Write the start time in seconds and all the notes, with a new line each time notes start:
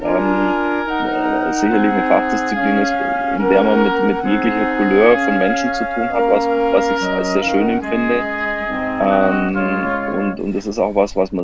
0.00 D4 F4 A#4 G#5
0.85 D#4 F#5
1.69 C4 G#4
2.54 C#4 F5
3.38 A#3 A#4 F#5
4.23 C4 D#4 G#4
5.08 C#4 F5
6.12 A#3 A#4
7.00 F#3 D#5
7.40 D#3 F5
7.59 F#5
7.80 G#3 G#4 D#5
8.67 G#2 C4
9.09 F#4
9.53 C#3 G#3 F4 C#5